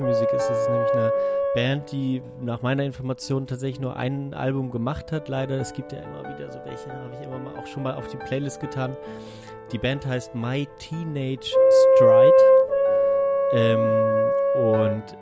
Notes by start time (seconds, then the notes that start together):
0.00 C#5
1.69 B4
11.51 C5
12.68 C#5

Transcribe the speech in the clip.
Music ist. Das ist nämlich eine Band, die nach meiner Information tatsächlich nur ein Album gemacht hat. Leider, es gibt ja immer wieder so welche, habe ich immer mal auch schon mal auf die Playlist getan. Die Band heißt My Teenage Stride. Ähm, und